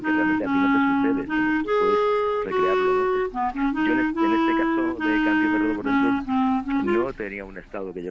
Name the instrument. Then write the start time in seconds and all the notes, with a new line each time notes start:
clarinet
0.00 D#4
0.41 C#4
1.26 D#4
1.64 G#4
2.48 F#4
3.31 B3
3.53 C#4
3.72 D#4
4.13 E4
4.97 D#4
5.81 C#4
6.24 C4
6.63 C#4
6.84 F4